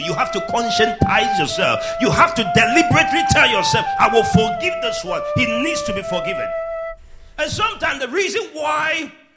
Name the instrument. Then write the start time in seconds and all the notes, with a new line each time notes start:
flute
0.00 E5
0.47 F5
0.98 G5
1.47 E5
2.43 F5
2.90 G5
3.38 A5
3.85 G5
4.32 F5
4.55 E5
5.05 D5
6.00 E5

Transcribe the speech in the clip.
You have to conscientize yourself. You have to deliberately tell yourself, I will forgive this one. He needs to be forgiven. And sometimes the reason why